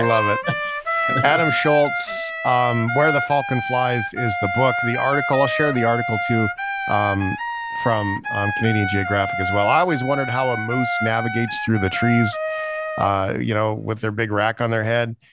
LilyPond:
\new Staff \with { instrumentName = "trumpet" } { \time 4/4 \tempo 4 = 146 c''4 d''4 e''4 f''4 | g''8 f''8 e''2 f''4 | g''2 f''2 | g''8 f''8 dis''4 f''2 |
g''4. gis''8 ais''2 | gis''4 fis''4 f''2 | fis''2 f''4 fis''4 | gis''8 fis''8 f''4 dis''2 | }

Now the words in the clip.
I love it. Adam Shoalts, um, Where the Falcon Flies is the book. The article, I'll share the article too um, from um, Canadian Geographic as well. I always wondered how a moose navigates through the trees, uh, you know, with their big rack on their head.